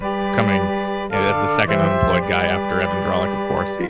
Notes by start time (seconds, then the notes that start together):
0.00 G3 G4 B4 D5
1.09 D3 A4 D5 F5
1.65 E3 G4 C5 E5
1.94 F3
2.19 G3 B4 D5
3.77 F4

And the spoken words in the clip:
coming as the second unemployed guy after Evan Drellich, of course.